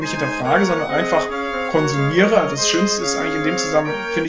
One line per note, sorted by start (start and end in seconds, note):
0.00 0.45 G#3
0.00 0.41 D#4
0.00 0.43 C5
0.00 0.44 G#5
0.41 0.86 A#3
0.41 0.83 A#4
0.41 0.86 C#5
0.41 1.29 F#5
0.86 1.28 C4
0.86 1.72 G#4
0.86 1.29 D#5
1.29 1.50 C#4
1.29 2.57 C#5
1.29 1.72 F5
1.51 1.72 C4
1.72 1.94 A#3
1.72 1.93 F#4
1.72 1.92 F#5
1.92 2.15 G#3
1.92 2.14 G#4
1.92 2.13 F5
2.15 2.56 F#3
2.15 2.58 A#4
2.15 3.01 D#5
2.56 2.98 G#3
2.56 3.84 G#4
2.56 2.98 C5
2.98 3.40 C#4
2.98 4.25 C#5
2.98 3.84 F5
3.40 3.83 C4
3.84 4.27 A#3
3.84 4.26 A#4
3.84 4.27 G5